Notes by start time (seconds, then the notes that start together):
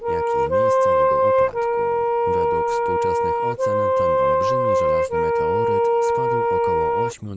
0.00 A#4
0.49 C5
1.52 A#4
3.57 C5
5.08 A#4